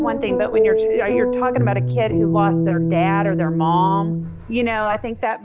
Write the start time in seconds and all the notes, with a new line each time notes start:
0.00 C#4
0.28 B3
0.51 A3
1.08 B3
1.56 B2
2.09 E3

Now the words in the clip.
one thing. But when you're you're talking about a kid who lost their dad or their mom, you know, I think that